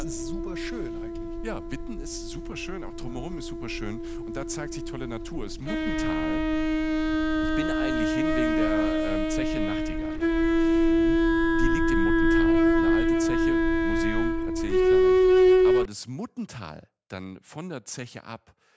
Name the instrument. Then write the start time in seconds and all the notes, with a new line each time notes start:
viola
0.00 E4
5.66 D#4
10.19 E4
14.69 F#4